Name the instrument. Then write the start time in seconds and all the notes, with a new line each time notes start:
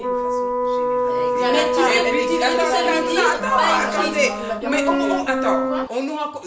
bassoon
0.00 B3
3.39 G#3
4.61 C#4
5.25 C4